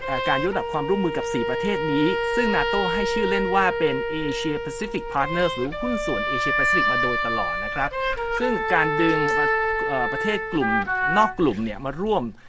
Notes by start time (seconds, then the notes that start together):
0.00 C5
0.50 A#4
5.17 C5
5.71 D5
7.91 C5
8.16 A#4
8.41 A4
10.60 G4
10.86 F#4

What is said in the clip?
การยกระดับความร่วมมือกับ 4 ประเทศนี้ ซึ่งนาโตให้ชื่อเล่นว่าเป็น Asia Pacific Partners หรือหุ้นส่วน Asia Pacific มาโดยตลอดนะครับ ซึ่งการดึงประเทศกลุ่มนอกกลุ่มเนี่ยมาร่วม